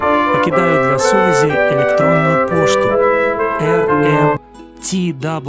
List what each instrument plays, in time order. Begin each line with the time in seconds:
0.00 tuba D4, trombone F4, horn A4, trumpet D5
0.26 horn B4
0.49 tuba C4, trombone G4, horn C5, trumpet E5
0.98 tuba B3, trombone A4, trumpet F#5
1.24 tuba A3
1.48 tuba B3, trombone G4, horn D5, trumpet G5
1.76 trumpet F#5
1.99 tuba C4, trumpet E5
2.23 horn C5
2.48 tuba G3, horn B4, trumpet D5
2.88 tuba G#3, trombone E4
3.00 trumpet E5
3.35 tuba A3, horn A4, trumpet C5
3.64 trumpet B4
3.87 tuba D3, trombone F4, trumpet C5
4.12 trombone D4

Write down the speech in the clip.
пакідаю для сувязі электронную пошту rmtwr